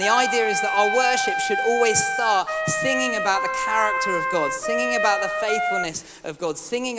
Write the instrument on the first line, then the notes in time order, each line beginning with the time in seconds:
trumpet
0.00 G5
2.46 D#5
3.33 C5
4.61 D#5
5.46 F5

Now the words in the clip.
the idea is that our worship should always start singing about the character of God, singing about the faithfulness of God, singing